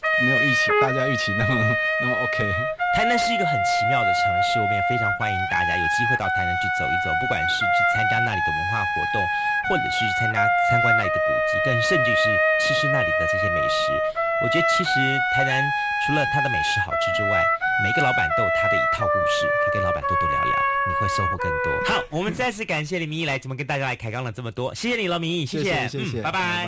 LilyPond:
\new Staff \with { instrumentName = "trumpet" } { \time 4/4 \tempo 4 = 87 dis''4 gis'16 dis''2~ dis''8. | f''2.~ f''8 fis''8 | gis''4 fis''2 f''8 fis''8 | gis''2 fis''4 f''4 |
dis''1~ | dis''8 e''4 fis''4 gis''4.~ | gis''8 e''4 fis''4 e''4 d''8~ | d''4 cis''2 b'4 | }